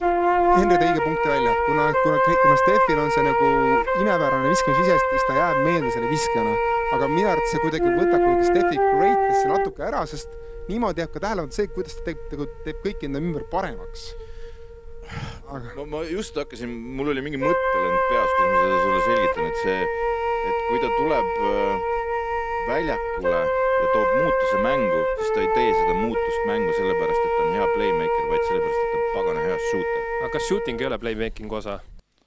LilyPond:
\new Staff \with { instrumentName = "flute" } { \time 4/4 \tempo 4 = 62 f'4 ais'4 c''4 ais'4 | c''2 ais'2 | f'4 g'4 ais'2~ | ais'1~ |
ais'2 c''2 | ais'1 | c''2 a'4 ais'4~ | ais'1 | }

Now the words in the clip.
Henri tõi õige punkti välja, kuna, kuna, kuna Steffil on see nagu imepärane viskamisisest, siis ta jääb meelde selle viskajana. aga minu arvates see kuidagi võtab kuidagi Steffi greatness'i natuke ära, sest niimoodi jääb ka tähele see, kuidas ta teeb, teeb, teeb kõiki enda ümber paremaks. aga ma, ma just hakkasin, mul oli mingi mõttelõng peas, kuidas ma seda sulle selgitan, et see, et kui ta tuleb äh, väljakule ja toob muutuse mängu, siis ta ei tee seda muutust mängu sellepärast, et ta on hea playmaker, vaid sellepärast, et ta on pagana hea shooter. aga kas shooting ei ole playmaking osa?